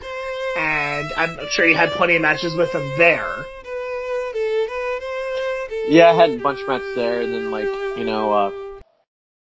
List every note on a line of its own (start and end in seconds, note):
0.02 0.68 C5
0.68 1.37 E5
1.39 2.08 D5
2.08 3.63 C5
3.64 4.33 B4
4.33 4.67 A4
4.67 4.99 B4
4.99 5.68 C5
5.69 6.38 A4
6.38 8.79 G4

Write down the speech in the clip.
and I'm sure you had plenty of matches with him there. Yeah, I had a bunch of matches there, and then like you know, uh,